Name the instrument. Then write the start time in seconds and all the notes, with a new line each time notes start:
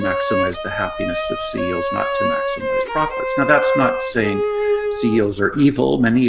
violin
0.00 C#5
0.53 D#5
1.57 C#5
2.60 C5
2.87 A#4
3.10 C5
4.17 G#4